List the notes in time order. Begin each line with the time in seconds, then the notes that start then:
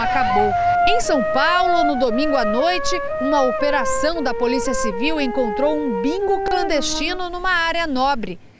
0.00 F#5
0.50 F5
1.03 D#5
1.53 F5
1.91 F#5
2.07 D#5
2.59 C#5
3.08 D#5
3.58 C5
4.14 A#4
4.64 C5
4.90 A#4
5.15 G#4
5.67 A#4
6.19 G4
6.70 D#4